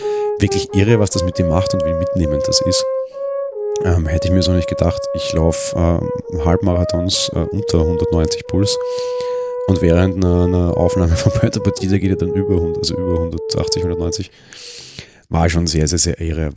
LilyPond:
\new Staff \with { instrumentName = "horn" } { \time 4/4 \tempo 4 = 135 gis'4 g'8 gis'8 ais'8 c''8 cis''4~ | cis''4 c''2 cis''4 | gis'4 cis''2.~ | cis''4. b'8 ais'4 dis''4 |
cis''8 gis'8 ais'2 b'4~ | b'2. a'4 | b'4 cis''4 b'8 fis'8 gis'4~ | gis'4 b'4 a'2 | }